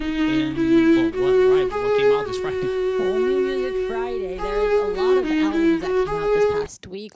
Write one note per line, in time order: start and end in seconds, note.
0.00 0.55 D#4
0.56 1.12 E4
1.13 1.69 F#4
1.71 2.25 G#4
2.25 4.37 F#4
4.38 4.95 G#4
4.95 5.23 F#4
5.23 5.51 D#4
5.52 5.80 E4
5.82 6.06 F#4
6.06 6.63 G#4